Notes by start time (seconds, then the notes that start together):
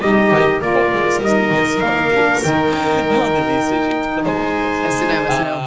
0.00 G3 D#4 G4 D#5
0.31 D#3
0.60 A#3 F4 A#4 D5
0.92 G#3
1.20 G3 D#4 D#5
1.50 D#3
1.80 A#3 F5
2.12 D4
2.42 D#3 D#4 G5
4.25 G#3 C5 G#5